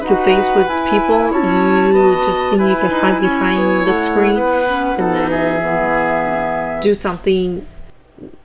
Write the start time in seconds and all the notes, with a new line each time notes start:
0.00 D#4 F#4 B4 F#5
0.67 E4 G#5
1.30 C#4 C#5 A5
1.91 B3 F#4 D#5
2.57 E4 B4 G#5
2.89 D#4
3.21 C#4 C#5
3.54 B3
3.84 A3 F#5
4.32 B3 B4
4.67 C#4
4.94 B2 D#4 A4
5.30 G#4 E5
5.60 E3 B3